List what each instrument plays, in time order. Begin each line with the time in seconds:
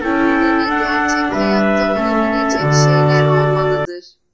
0.00 double bass C#4, viola E4, trumpet A4, clarinet G5
0.65 double bass D4, viola D4, clarinet F#5
1.31 double bass G3, trumpet B4, clarinet E5
1.95 double bass A3, viola C#4, trumpet A4
2.59 double bass D3, viola F#4, clarinet D5